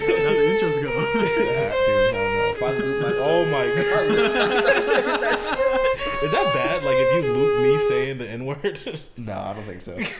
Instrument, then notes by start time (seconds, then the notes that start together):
violin
0.00 A4
0.84 A#4
1.69 C5
2.12 A#4
2.55 G#4
5.54 C5
5.98 C#5
6.81 C5
7.21 G#4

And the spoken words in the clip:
How, how the intros go. that, Dude, hell no. If I loop oh myself, Oh my if god. I loop myself saying that shit. Is that bad? Like if you loop me saying the N word, No, I don't think so.